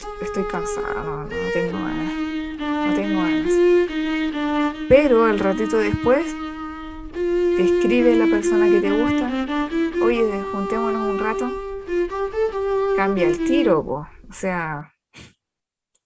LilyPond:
\new Staff \with { instrumentName = "viola" } { \time 4/4 \tempo 4 = 139 gis'2. ais'4 | dis'2 d'4 dis'4 | f'4 dis'4 d'4 dis'4~ | dis'1~ |
dis'8 f'2 e'4 f'8~ | f'8 d'4 c'8 d'8 e'8 f'8 g'8~ | g'2.~ g'8 f'8 | g'8 a'8 g'4. f'8 e'4 | }